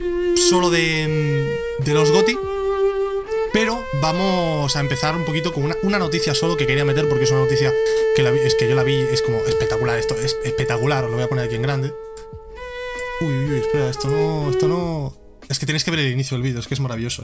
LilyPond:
\new Staff \with { instrumentName = "viola" } { \time 4/4 \tempo 4 = 129 f'2 ais'2 | a'4 g'2 a'8 b'8 | c''2 b'2 | a'1~ |
a'1~ | a'1~ | a'2. b'4~ | b'4 a'4 gis'4 fis'4 | }